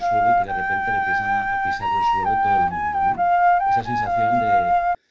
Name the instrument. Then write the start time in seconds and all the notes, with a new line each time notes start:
flute
0.00 F5
0.47 G5
1.80 A#5
2.24 G5
2.70 G#5
2.93 G5
3.16 F5
3.59 G5
3.85 G#5
4.06 F5